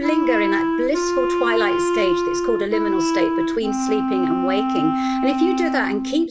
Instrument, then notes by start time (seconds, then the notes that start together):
clarinet
0.00 E4
0.91 F4
2.68 E4
3.59 C4